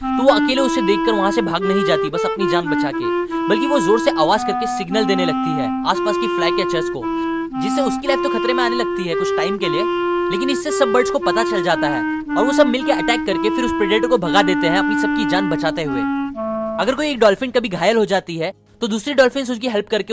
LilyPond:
\new Staff \with { instrumentName = "clarinet" } { \time 4/4 \tempo 4 = 114 c'8 d'8 e'2 g'4 | a'8 f'8 d'8 e'16 f'8 e'4.~ e'16~ | e'16 b4 c'2 f'8.~ | f'4~ f'16 e'4 c'4 f'8.~ |
f'4~ f'16 g'4 f'4.~ f'16~ | f'16 g'4 f'4 dis'4 d'8.~ | d'16 dis'4 e'4.~ e'16 d'4~ | d'2 cis'4 a4 | }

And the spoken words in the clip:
तो वो अकेले उसे देखकर वहाँ से भाग नहीं जाती, बस अपनी जान बचा के। बल्कि वो ज़ोर से आवाज़ करके सिग्नल देने लगती है आसपास की फ्लाई कैचर्स को, जिससे उसकी लाइफ तो खतरे में आने लगती है कुछ टाइम के लिए। लेकिन इससे सब बर्ड्स को पता चल जाता है और वो सब मिलकर अटैक करके फिर उस प्रेडेटर को भगा देते हैं अपनी सबकी जान बचाते हुए। अगर कोई एक डॉल्फिन कभी घायल हो जाती है तो दूसरी डॉल्फिन उसकी हेल्प करके